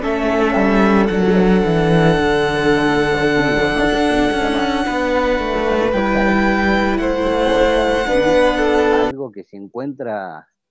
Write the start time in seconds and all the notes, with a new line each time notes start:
0.00 A3 C#4 A4 E5
0.54 G3
1.06 F#3 D4 F#5
1.65 E3
2.17 D3
3.77 D4
4.31 C#4
4.85 B3 B4
5.39 A3
5.92 G3 E4 G5
6.97 A3 C5 F#5
8.04 B3 D4 B4
8.56 A4